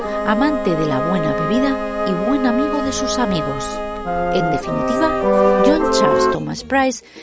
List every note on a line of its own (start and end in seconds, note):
0.00 4.04 G#3
0.00 5.20 C4
0.00 4.62 G#4
0.00 4.04 D#5
4.04 4.62 F3
4.04 4.61 F5
4.62 5.21 C3
4.62 6.06 G4
4.62 5.20 D#5
5.20 5.77 G3
5.20 5.77 B3
5.20 5.77 D5
5.77 6.34 A3
5.77 6.35 C4
5.77 6.35 C5
6.06 6.35 F#4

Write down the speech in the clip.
amante de la buena bebida y buen amigo de sus amigos. En definitiva, John Charles Thomas Price